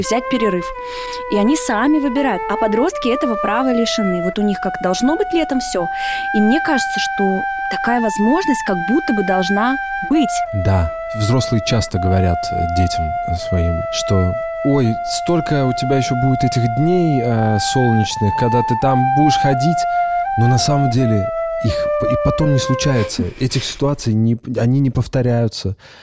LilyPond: \new Staff \with { instrumentName = "flute" } { \time 4/4 \tempo 4 = 83 c''4 b'2 a'4 | d''4 e''4 fis''2 | g''2. a''4 | g''2 f''8 e''4.~ |
e''8 f''2 e''4.~ | e''8 f''2.~ f''8 | g''4 a''4 g''4 f''4 | g''8 f''8 e''4 d''4 c''4 | }